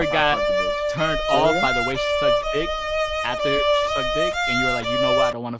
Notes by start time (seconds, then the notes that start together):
0.01 D5
0.97 D#5
1.45 F5
1.95 D5
2.43 D#5
3.39 D5
3.87 D#5
4.33 F5
4.83 D5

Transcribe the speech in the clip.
ever I got- fucked the bitch. Turned Say off again? by the way she sucked dick after she sucked dick, and you were like, you know what, I don't want to